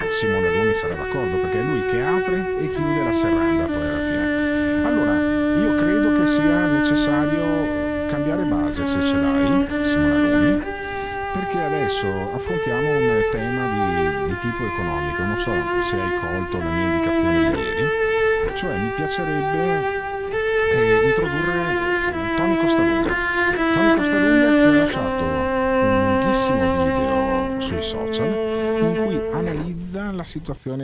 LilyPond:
\new Staff \with { instrumentName = "cello" } { \time 4/4 \tempo 4 = 65 a'4 fis'2 e'4 | d'1~ | d'4. cis'4 d'4 g'8~ | g'4. a'4 g'4 f'8~ |
f'2 e'4 a'4 | g'2 a'4 f'4 | e'4 f'8 e'8 d'4 c'4~ | c'2 a2 | }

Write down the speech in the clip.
Simone Aluni sarà d'accordo, perché è lui che apre e chiude la serranda poi alla fine. Allora, io credo che sia necessario cambiare base se ce l'hai, Simone Alunni, perché adesso affrontiamo un tema di, di tipo economico. Non so se hai colto la mia indicazione di ieri, cioè mi piacerebbe eh, introdurre eh, Tony Costalunga. Tony Costalunga che ha lasciato un lunghissimo video sui social in cui analizza la situazione